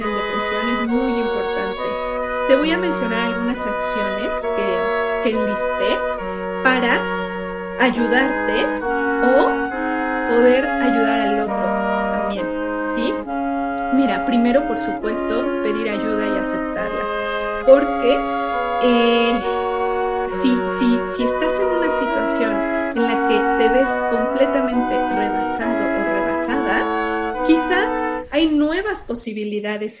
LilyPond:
<<
  \new Staff \with { instrumentName = "flute" } { \time 4/4 \tempo 4 = 68 dis''4 fis''4 dis''4 cis''4 | dis''4 e''4 dis''4 cis''4~ | cis''4 b'4 fis''2 | f''4 dis''4 c''4 f''4~ |
f''4 dis''8 cis''8 dis''2 | f''2 fis''4 cis''4 | dis''4 e''4 fis''4 dis''8 e''8 | fis''4 e''4 fis''2 | }
  \new Staff \with { instrumentName = "oboe" } { \time 4/4 b'4 cis''4. b'8 ais'4 | b'4 cis''4 b'4 ais'4~ | ais'4 gis'4 fis'4 gis'4~ | gis'4 ais'4 gis'2~ |
gis'2. c''4 | cis''2. ais'4 | b'8 ais'4 gis'8 fis'2 | b'8 ais'8 gis'4 cis''4 b'8 a'8 | }
  \new Staff \with { instrumentName = "clarinet" } { \time 4/4 gis'4 fis'2.~ | fis'1~ | fis'4 dis'4 cis'4 dis'4 | cis'4 ais4 dis'4 cis'4~ |
cis'8 dis'8 f'4 dis'4 gis'4~ | gis'2 fis'2~ | fis'4 e'4 cis'4 b8 cis'8 | dis'4 e'2 dis'4 | }
  \new Staff \with { instrumentName = "bassoon" } { \time 4/4 gis4 ais4 b4 fis4 | b4 ais4 b4 fis4~ | fis4 gis4 ais4 c'4 | cis'4 g4 gis4 cis4~ |
cis4 cis'4 c'4 gis4 | cis'4 b4 ais4 fis4 | b4 cis'4 ais4 b4 | b,4 cis'8 b8 a4 b4 | }
>>